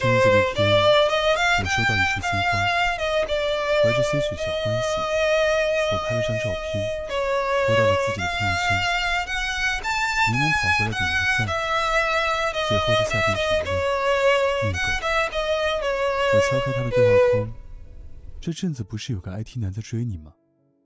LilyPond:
\new Staff \with { instrumentName = "violin" } { \time 4/4 \tempo 4 = 110 c''4 d''4 dis''8 f''8 g''4 | f''4. dis''8 d''2 | dis''1~ | dis''4 cis''2 f''4~ |
f''4 fis''4 a''4 gis''4 | fis''4 e''2 dis''4 | e''8 dis''8 cis''2 fis''8 e''8 | dis''4 cis''2 b'4 | }